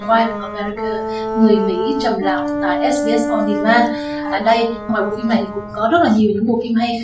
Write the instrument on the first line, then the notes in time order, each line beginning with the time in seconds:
bassoon
0.00 G#3
0.75 A3
2.19 D4
4.39 G#3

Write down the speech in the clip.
Quiet America người Mỹ trầm lặng tại SBS On Demand. Tại đây ngoài bộ phim này cũng có rất là nhiều những bộ phim hay